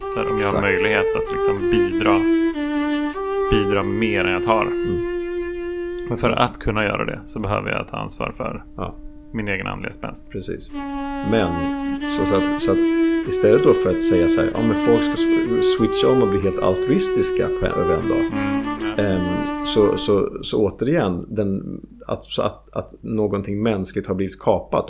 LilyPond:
\new Staff \with { instrumentName = "viola" } { \time 4/4 \tempo 4 = 95 g'4 a'4 g'8 f'8 e'4 | d'4 g'4 f'2~ | f'2 d'2~ | d'1~ |
d'4 cis'2 d'4 | e'4 fis'4 e'4 d'4 | e'8 fis'8 g'4 fis'2 | g'8 e'8 cis'8 d'16 e'16 d'2 | }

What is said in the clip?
Så här, om jag har möjlighet att liksom bidra bidra mer än jag tar. Mm. Men för att kunna göra det så behöver jag ta ansvar för ja. min egen andliga spänst. Precis. Men så, så, att, så att istället då för att säga så här, ja men folk ska switcha om och bli helt altruistiska på, över en dag. Mm, um, så, så, så återigen, den, att, att, att någonting mänskligt har blivit kapat